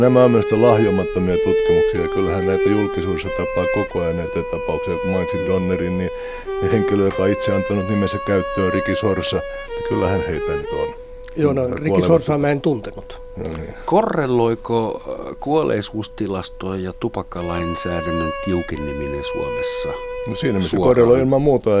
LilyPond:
\new Staff \with { instrumentName = "violin" } { \time 4/4 \tempo 4 = 93 gis'2 a'4 g'4~ | g'4 c''4 b'2~ | b'2 g'4 c''4 | cis''2. ais'4 |
gis'8 ais'8 b'2.~ | b'1~ | b'2. cis''4~ | cis''4 b'2. | }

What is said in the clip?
nämä on myös lahjomattomia tutkimuksia. Kyllähän näitä julkisuudessa tapaa koko ajan näitä tapauksia. Kun mainitsin Donnerin, niin henkilö, joka on itse antanut nimensä käyttöön, Riki Sorsa, että kyllähän heitä nyt on. Joo, no Riki Sorsaa mä en tuntenut. No niin. Korreloiko äh, kuolleisuustilasto ja tupakkalainsäädännön tiukenneminen Suomessa? No siinä missä korreloi ilman muuta,